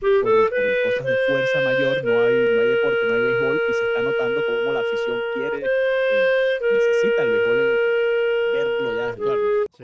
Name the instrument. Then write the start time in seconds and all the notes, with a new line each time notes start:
clarinet
0.02 G4
0.23 A4
0.50 B4
1.03 C5
2.03 A#4
5.61 C5
6.60 A#4
9.17 G#4